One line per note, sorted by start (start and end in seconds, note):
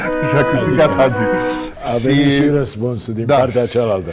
0.00 0.56 B3
0.00 0.41 D#4
0.00 0.85 B4
0.00 0.56 D#5
0.43 0.56 E4
0.56 1.11 F#3
0.56 0.81 F#4
0.56 1.11 C#5
0.81 1.09 C#4
0.81 1.09 A#4
1.09 1.67 B3
1.09 1.69 D#4
1.09 1.64 F#4
1.09 1.66 B4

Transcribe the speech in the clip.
și a câștigat Adică Hagi. A venit și răspunsul din partea cealaltă.